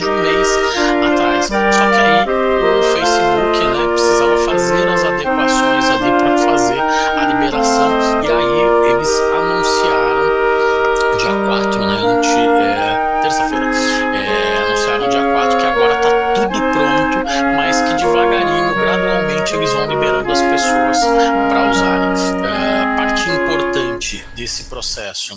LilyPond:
<<
  \new Staff \with { instrumentName = "flute" } { \time 4/4 \tempo 4 = 80 dis''4 f''4 g''8 f''8 dis''4 | f''8 dis''8 d''4 c''4 g''4 | f''4 g''4 f''8 dis''8 d''4 | dis''1 |
f''4 g''4 gis''2 | f''4 fis''4 gis''4 f''4~ | f''4 dis''2 f''4~ | f''4 dis''2 cis''4 | }
  \new Staff \with { instrumentName = "oboe" } { \time 4/4 ais'4. c''8 d''4 c''4~ | c''4 ais'4 a'4 c''4~ | c''8 ais'4. c''4 ais'4~ | ais'1~ |
ais'2 gis'4 c''4 | cis''2 c''4 gis'4 | cis''2 c''8 ais'8 gis'4 | ais'2 gis'2 | }
  \new Staff \with { instrumentName = "clarinet" } { \time 4/4 g'4 f'4 ais'4 g'4 | f'2. dis'4 | f'4 dis'8 d'8 c'4 f'4 | g'1 |
d'4 dis'2 gis'4~ | gis'4 ais'4 dis'4 cis'8 dis'8 | f'4 ais'4 gis'8 fis'8 f'8 dis'8 | cis'2 c'4 f'4 | }
  \new Staff \with { instrumentName = "bassoon" } { \time 4/4 dis'4 d'4 g4 c'8 ais8 | a4 ais4 f4 c'4 | d'4 dis'4 a4 ais4 | dis2. g4 |
ais4 dis'4 c'4 gis4 | cis'8 c'8 ais4 c'4 cis'8 c'8 | ais8 gis8 fis4 gis4 cis'8 c'8 | ais8 gis8 fis4 gis4 cis4 | }
>>